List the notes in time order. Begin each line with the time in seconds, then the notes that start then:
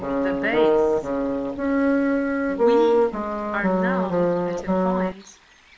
0.00 C#3
0.51 D#3
1.01 C#3
1.57 C#4
2.57 A#3
3.12 G#3
3.62 F#3
4.09 F3
4.66 F#3